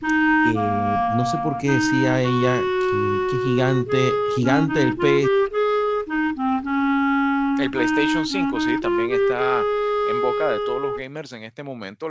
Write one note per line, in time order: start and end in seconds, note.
0.02 0.54 D#4
0.54 1.64 A#3
1.64 2.19 D#4
2.21 3.86 F#4
3.86 4.41 G#4
4.41 4.66 C#4
4.66 4.93 D#4
4.96 5.20 F4
5.20 5.48 G4
5.50 6.05 G#4
6.06 6.34 D#4
6.34 6.62 C4
6.62 7.72 C#4
7.72 8.27 D#4
8.28 8.51 C#4
8.51 8.79 D#4
8.81 9.08 F4
9.08 9.35 G4
9.35 11.00 G#4